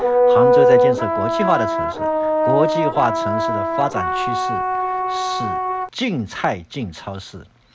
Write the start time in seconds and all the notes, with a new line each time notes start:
0.00 B3
0.97 E4
1.96 D#4
2.94 E4
3.93 F#4